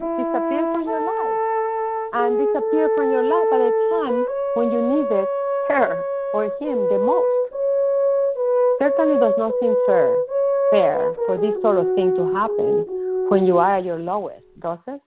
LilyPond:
\new Staff \with { instrumentName = "horn" } { \time 4/4 \tempo 4 = 140 e'2 a'2~ | a'4 gis'4 a'2~ | a'4. b'8 cis''2~ | cis''2.~ cis''8 b'8~ |
b'4. cis''2 b'8~ | b'8 cis''4. b'2 | cis''4. b'8 ais'8 gis'8 fis'4~ | fis'4 gis'4 fis'2 | }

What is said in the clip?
disappear from your life. And disappear from your life at a time when you needed her or him the most. Certainly does not seem fair, fair for this sort of thing to happen when you are at your lowest, does it?